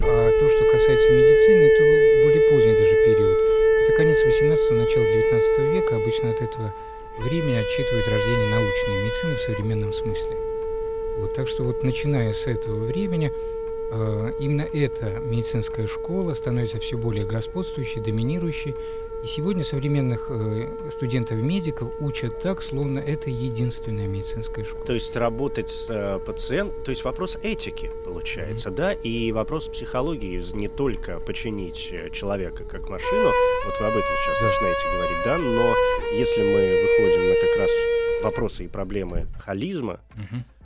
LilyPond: \new Staff \with { instrumentName = "viola" } { \time 4/4 \tempo 4 = 50 a'1~ | a'2 b'2 | a'1~ | a'1~ |
a'1~ | a'1~ | a'2.~ a'8 b'8 | cis''4. b'8 ais'2 | }